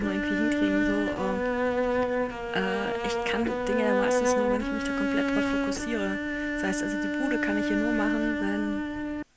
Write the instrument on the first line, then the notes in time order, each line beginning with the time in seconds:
cello
0.02 D4
1.16 B3
2.30 A#3
3.47 B3
4.60 C#4
5.77 D4